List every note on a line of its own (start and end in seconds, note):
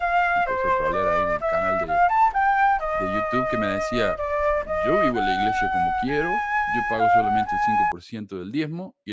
0.00 0.46 F5
0.46 0.92 C5
0.92 1.39 D5
1.40 1.86 E5
1.87 2.08 F5
2.08 2.32 A5
2.33 2.79 G5
2.79 4.17 D#5
4.17 4.64 D5
4.66 5.12 D#5
5.13 6.06 F#5
6.07 6.98 G#5
6.98 7.21 F5
7.21 7.44 F#5
7.45 7.92 G#5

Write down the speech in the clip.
empezó a trolear ahí en el canal de, de YouTube que me decía, yo vivo en la iglesia como quiero, yo pago solamente el 5% del diezmo y